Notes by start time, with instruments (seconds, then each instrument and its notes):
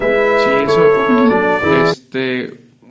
0.00 tuba G#3, trombone E4, horn B4, trumpet E5
0.66 tuba A3, horn A4, trumpet C#5
0.96 tuba C#4
1.28 tuba F#3, trombone D4, trumpet D5
1.62 tuba E3, trombone E4, horn G#4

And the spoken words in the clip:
¿no? Sí, eso, este,